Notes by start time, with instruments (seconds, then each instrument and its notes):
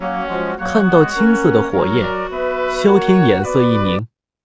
0.00 bassoon F#3, clarinet A#3, oboe C#4, flute F#4
0.27 bassoon F3, clarinet G#3
0.57 bassoon F#3, clarinet A#3, oboe F#4, flute C#5
0.83 bassoon G#3, clarinet B3
1.15 bassoon A#3, clarinet C#4
1.72 bassoon F#3, clarinet F#4, oboe A#4
2.00 flute D5
2.29 bassoon B3, oboe B4, flute E5
2.86 bassoon A#3, oboe C#5, flute F#5
3.42 bassoon B3, oboe B4, flute D5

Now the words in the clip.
看到青色的火焰，萧天眼色一凝，